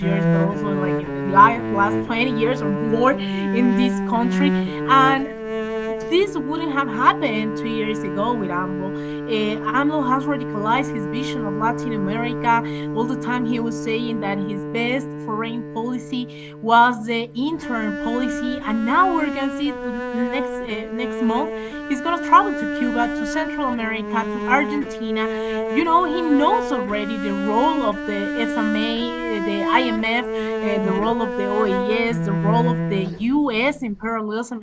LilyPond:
\new Staff \with { instrumentName = "cello" } { \time 4/4 \tempo 4 = 58 e8 d8 cis8 a,8 d4 g4 | fis8 d8 a4 d2~ | d1~ | d1~ |
d4 d'4 cis'4 b4 | a4 d'2 gis4 | a4 b4 cis'4 d'4 | e'4 a4 b4 e4 | }